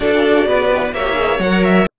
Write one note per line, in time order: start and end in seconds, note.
0.00 0.46 D4
0.00 0.93 F#4
0.00 0.47 A4
0.00 0.93 D5
0.46 0.92 B3
0.46 0.94 B4
0.92 1.39 A#3
0.92 1.14 G4
0.92 1.87 C#5
0.92 1.40 E5
1.14 1.38 G#4
1.39 1.86 F#3
1.39 1.87 A#4
1.39 1.64 F#5
1.64 1.87 E5